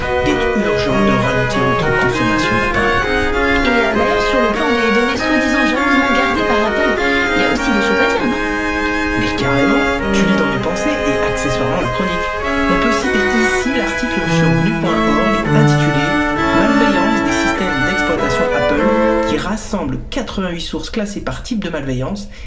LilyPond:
<<
  \new Staff \with { instrumentName = "violin" } { \time 4/4 \tempo 4 = 99 dis''2.~ dis''8 gis''8~ | gis''8 fis''4 f''4 dis''4 fis''8~ | fis''8 gis''4 f''4 dis''4 f''8~ | f''8 g''4 gis''2 f''8~ |
f''8 dis''2.~ dis''8~ | dis''8 e''4 fis''4 gis''4.~ | gis''8 e''4 fis''4. a''4~ | a''8 g''8 fis''4 e''8 d''8 c''4 | }
  \new Staff \with { instrumentName = "trumpet" } { \time 4/4 b'4. cis''8 b'8 cis''8 ais'8 c''8~ | c''8 cis''8 gis'4 ais'8 c''4 cis''8~ | cis''8 dis''4 cis''4 c''8 ais'8 gis'8~ | gis'8 ais'4 c''2 gis'8~ |
gis'8 ais'4 gis'2 c''8~ | c''8 cis''4 b'2~ b'8~ | b'8 cis''4 a'2~ a'8~ | a'2 b'4 a'4 | }
  \new Staff \with { instrumentName = "cello" } { \time 4/4 fis'4 gis'8 ais'8 gis'4 fis'8 dis'8 | f'4 dis'8 f'8 g'8 gis'4 ais'8~ | ais'8 dis'4 f'8 g'8 gis'8 fis'8 f'8 | dis'8 cis'4 dis'2 cis'8~ |
cis'4. c'2 gis'8~ | gis'4. fis'4 e'4.~ | e'4. d'4. e'8 d'8 | e'4 d'4 b4 e'4 | }
  \new Staff \with { instrumentName = "double bass" } { \time 4/4 b8 ais8 gis8 g8 gis8 fis8 dis4 | gis8 ais8 c'8 cis'4 gis4 ais8~ | ais8 c'4 cis'4 gis4 cis'8 | c'8 ais4 gis2 cis'8~ |
cis'8 g4 gis2~ gis8~ | gis8 cis'4 dis'4 e'4 e8~ | e8 a4 d4 d'8 cis'4~ | cis'4 d'4 gis4 a4 | }
>>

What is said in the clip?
Il est urgent de ralentir notre consommation d'appareils. Et euh, d'ailleurs, sur le plan des données soi-disant jalousement gardées par Apple, il y a aussi des choses à dire, non? Mais carrément, tu lis dans mes pensées et accessoirement la chronique. On peut citer ici l'article sur gnu.org intitulé Malveillance des systèmes d'exploitation Apple qui rassemble 88 sources classées par type de malveillance